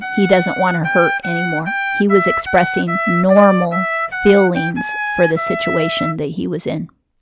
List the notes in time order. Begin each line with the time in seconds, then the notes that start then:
0.01 F#5
0.83 G5
1.22 F#5
1.65 G5
2.08 E5
2.45 F#5
2.87 E5
3.29 D5
3.70 E5
4.10 F#5
4.54 G5
4.75 G#5
5.35 E5